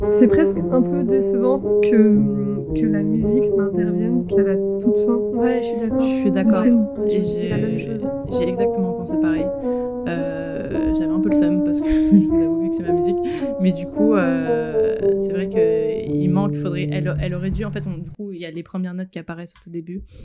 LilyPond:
\new Staff \with { instrumentName = "tuba" } { \time 4/4 \tempo 4 = 112 gis8 g8 f4 g4 gis4 | cis4 dis4 gis8 g8 f4 | g4 gis4 ais4 c'4 | cis'4 gis4 cis4 cis'8 b8 |
ais4 dis'8 cis'8 b4 cis'4 | dis'4 d'4 dis'4 e'4 | f'4 cis'4 d'8 c'8 ais8 a8 | g4 a4 d2 | }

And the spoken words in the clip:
c'est presque un peu décevant que, que la musique n'intervienne qu'à la toute fin Ouais, je suis d'accord. Je suis d'accord. dit la même chose. J'ai exactement pensé pareil. Euh, J'avais un peu le seum parce que je vous avoue vu que c'est ma musique, mais du coup euh, c'est vrai que il manque. Faudrait, elle, elle aurait dû en fait. on- du coup il y a les premières notes qui apparaissent au tout début